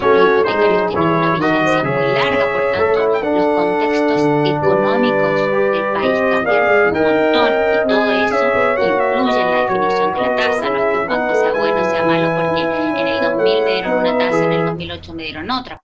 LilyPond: <<
  \new Staff \with { instrumentName = "trumpet" } { \time 4/4 \tempo 4 = 130 cis''4 c''4 cis''4 dis''4 | e''2~ e''8 fis''16 g''16 fis''4~ | fis''2 d''2~ | d''4 dis''4 f''4 g''4~ |
g''4 gis''4 e''4 fis''8 e''8 | dis''4 cis''4 dis''4 e''4 | fis''4 gis''2.~ | gis''4 fis''4. e''4. | }
  \new Staff \with { instrumentName = "horn" } { \time 4/4 fis'4 gis'2 ais'8 c''8 | cis''2. a'4~ | a'2 b'2~ | b'4 c''4 d''4 dis''4~ |
dis''2 cis''2 | b'4 ais'4 b'8 ais'8 gis'4 | b'1 | cis''2 b'2 | }
  \new Staff \with { instrumentName = "trombone" } { \time 4/4 cis'4 dis'4 e'4 fis'4 | gis'2 a'8 e'8 d'4~ | d'1 | g'2 gis'4 ais'4~ |
ais'4 gis'2 fis'4~ | fis'2. e'4 | dis'4 e'2.~ | e'2 dis'4 gis'4 | }
  \new Staff \with { instrumentName = "tuba" } { \time 4/4 a4 gis8 fis8 e4 dis4 | cis4 cis'4 a4 d'4~ | d'4 d4 g2~ | g4 c'4 ais8 gis8 dis'4 |
cis'4 c'4 cis'8 b8 ais4 | b4 fis4 b4 cis'4 | b8 a8 gis8 fis8 e4 e'8 dis'8 | cis'8 b8 a4 b4 e4 | }
>>